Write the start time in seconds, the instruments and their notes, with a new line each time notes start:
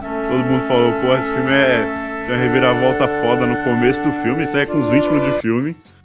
0.00 bassoon A3, clarinet C#4, oboe A4, flute E5
2.33 bassoon D3, clarinet D4, flute F#5
4.66 bassoon D4, clarinet F4, flute D5
5.03 oboe B4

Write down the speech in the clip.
Todo mundo falou, pô, esse filme é. Tem uma reviravolta foda no começo do filme, isso aí é com os 20 minutos de filme.